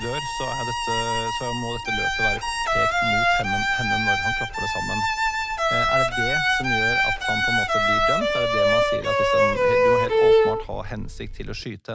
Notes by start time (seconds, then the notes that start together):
0.00 A#5
1.84 G5
2.41 A#5
2.66 E5
2.91 F5
3.43 G5
4.53 A5
5.57 E5
6.11 F#5
6.63 G5
7.21 F#5
7.68 E5
8.20 D5
9.04 C#5
9.55 B4
10.09 A4